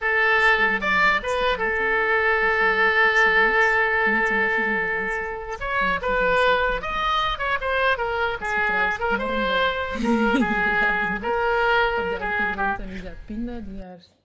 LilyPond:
\new Staff \with { instrumentName = "oboe" } { \time 4/4 \tempo 4 = 150 a'2 d''4 b'4 | a'1~ | a'1~ | a'2 cis''4 b'4~ |
b'4 dis''4. cis''8 c''4 | ais'4 gis'4. ais'8 c''4~ | c''4 ais'4 gis'2 | ais'2~ ais'8 gis'4 g'8 | }